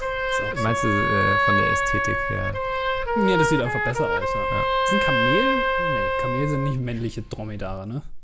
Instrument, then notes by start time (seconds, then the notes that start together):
oboe
0.00 C5
0.55 C#5
2.53 C5
3.06 A#4
3.64 G#4
3.94 A#4
4.20 C5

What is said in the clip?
Meinst du äh, von der Ästhetik her? Ja, das sieht einfach besser aus, ja. ja. Ist ein Kamel? Nee, Kamel sind nicht männliche Dromedare, ne?